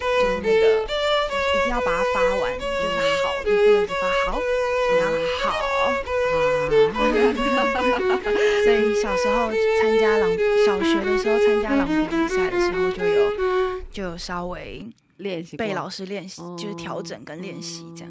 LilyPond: \new Staff \with { instrumentName = "violin" } { \time 4/4 \tempo 4 = 139 b'4 a'4 d''4 cis''4 | b'2 cis''2 | gis'4 cis''4 b'2~ | b'8 cis''16 dis''16 cis''4 b'4. a'8 |
b'8 gis'8 cis''4 b'8 fis'8 gis'4~ | gis'4 b'4 a'2 | gis'4 e'8 fis'8 gis'4 cis'8 dis'8 | e'8 fis'8 f'8 fis'8 gis'4 fis'4 | }